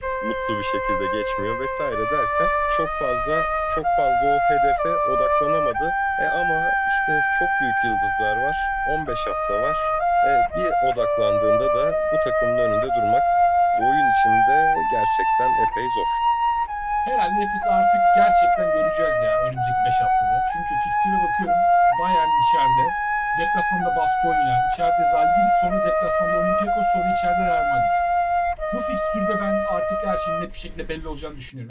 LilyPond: \new Staff \with { instrumentName = "flute" } { \time 4/4 \tempo 4 = 63 c''2 d''4 dis''4 | f''4 d''4 g''2~ | g''4. dis''4 f''8 dis''16 f''16 d''8~ | d''8 dis''4 f''4 g''4 a''8~ |
a''8 ais''4 gis''4 f''4 dis''8~ | dis''8 fis''4 gis''4 f''8 ais''4 | gis''4 fis''4 f''4 dis''4 | f''2 dis''2 | }